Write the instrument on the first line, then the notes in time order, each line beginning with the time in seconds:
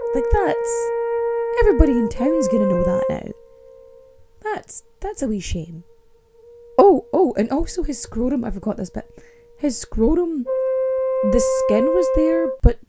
horn
0.00 A#4
2.15 C5
3.19 A#4
10.45 C5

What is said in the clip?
Like that's everybody in town's gonna know that now. That's that's a wee shame. Oh, oh, and also his scrotum, I forgot this bit. His scrotum the skin was there, but